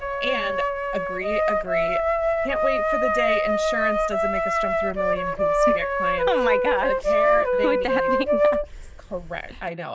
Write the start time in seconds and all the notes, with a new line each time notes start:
0.00 C#5
1.21 D#5
1.66 E5
2.48 D#5
4.10 E5
4.95 D5
5.15 C#5
5.38 D5
5.79 C#5
6.17 B4
6.80 C5
7.03 D5
7.44 B4
7.87 C5
8.26 D5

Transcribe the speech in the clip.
and agree, agree. Can't wait for the day insurance doesn't make us jump through a million hoops to get clients. oh my god, The care they Would need. that be nice? Correct. I know.